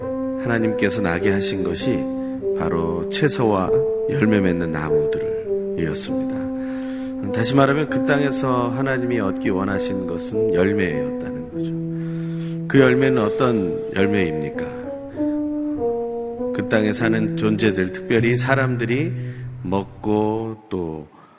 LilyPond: \new Staff \with { instrumentName = "tuba" } { \time 4/4 \tempo 4 = 99 c'4 b4 g4 c'4 | g2 a4 b4 | a4 g4 c'2 | b4 c'2. |
b4 a4 b4 e4~ | e4 a2 ais4 | b8 cis'8 d'4 ais4 b4 | e4 fis4 b,2 | }